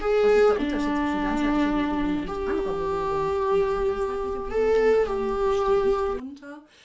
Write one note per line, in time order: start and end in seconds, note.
0.00 0.56 G#4
0.57 2.26 D4
2.27 4.50 G4
4.50 5.06 A4
5.06 6.18 G4